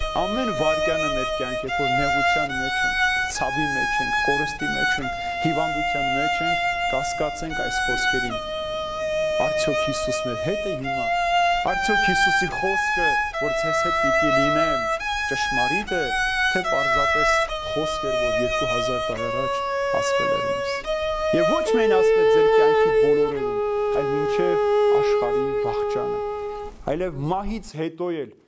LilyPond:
\new Staff \with { instrumentName = "violin" } { \time 4/4 \tempo 4 = 72 dis''2 f''4 fis''4 | gis''4. fis''8 f''2~ | f''4 fis''4 dis''2~ | dis''4 f''4 g''4 gis''4 |
e''2 gis''4 fis''4 | e''4 dis''2 cis''4~ | cis''4 dis''4 a'2 | gis'1 | }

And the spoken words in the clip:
ամեն վարքյանը մեր կյանք, երբ որ նեղության մեջ ենք, ցավի մեջ ենք, կորստի մեջ ենք, հիվանդության մեջ ենք, կասկածենք այս խոսքերին։ Արդյոք Հիսուս մեր հետ է հիմա։ Արդյոք Հիսուսի խոսքը, որ ցես հետ պիտի լինեմ, ճշմարիտ է, թե պարզապես խոսք էր, որ 2000 տարի առաջ ասվել էր մեզ։ Եվ ոչ միայն ասում է ձեր կյանքի բոլորերում, այլ մինչև աշխարհի վաղճանը այլև մահից հետո էլ